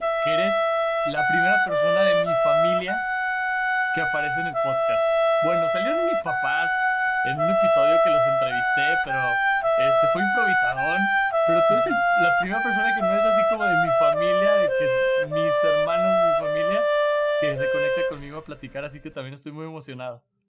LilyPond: \new Staff \with { instrumentName = "clarinet" } { \time 4/4 \tempo 4 = 106 e''2 fis''4 d''4 | e''4 fis''2. | e''2. fis''4~ | fis''4 e''2 fis''4 |
g''4 e''4 fis''4 g''4 | e''4 f''4 g''4 e''4 | f''8 e''8 d''4 c''4 d''4 | e''4 d''2 c''4 | }